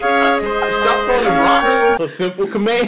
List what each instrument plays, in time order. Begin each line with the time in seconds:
0.00 bassoon C#4, clarinet G#4, oboe C#5, flute F5
0.37 bassoon G#3, flute D#5
0.44 oboe C5
1.21 bassoon C#4, oboe C#5, flute F5
1.60 bassoon C4, clarinet A#4, flute G5
1.80 bassoon A#3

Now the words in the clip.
Stop throwing them rocks. It's a simple command.